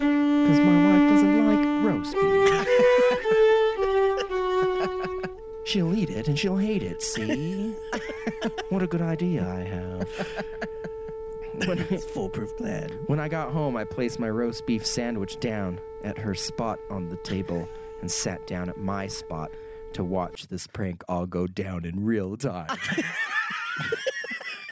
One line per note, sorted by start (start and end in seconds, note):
0.00 2.12 D4
2.14 2.65 G4
2.65 3.19 B4
3.23 3.75 A4
3.75 4.29 G4
4.29 5.36 F#4
5.36 20.35 A4